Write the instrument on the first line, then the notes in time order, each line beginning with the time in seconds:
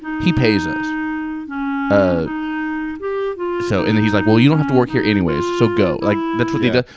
clarinet
0.00 D#4
1.46 C#4
2.23 D#4
2.99 G4
3.36 F4
3.73 D#4
4.47 C#4
4.85 D#4
5.24 F4
5.97 E4